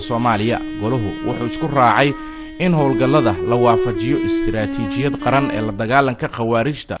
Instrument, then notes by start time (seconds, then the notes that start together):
viola
0.00 D#4
2.77 E4
3.35 F#4
3.94 E4
4.58 C#4
5.19 D4